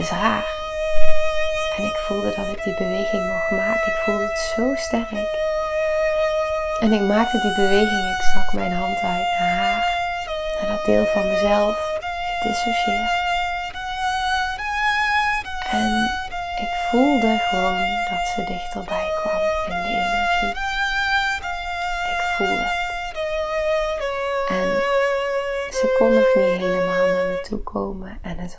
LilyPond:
\new Staff \with { instrumentName = "violin" } { \time 4/4 \tempo 4 = 70 dis''2. e''4~ | e''2 dis''2 | fis''2 f''2 | dis''2 f''2 |
fis''4 gis''4 fis''4 f''4~ | f''2 dis''4 f''4 | g''4 f''2 dis''4 | cis''2 c''4 cis''4 | }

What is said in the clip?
is raar. En ik voelde dat ik die beweging mocht maken. Ik voelde het zo sterk. En ik maakte die beweging. Ik stak mijn hand uit naar haar. Naar dat deel van mezelf. Gedissocieerd. En ik voelde gewoon dat ze dichterbij kwam in de energie. Ik voelde. En ze kon nog niet helemaal naar me toe komen en het